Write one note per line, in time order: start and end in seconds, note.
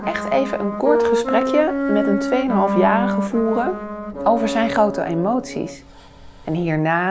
0.00 0.82 G#3
0.83 1.23 A#3
1.23 1.64 C4
1.64 2.46 C#4
2.47 3.30 G3
3.32 4.12 G#3
4.12 5.77 C#3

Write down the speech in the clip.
echt even een kort gesprekje met een 2,5-jarige voeren over zijn grote emoties. En hierna,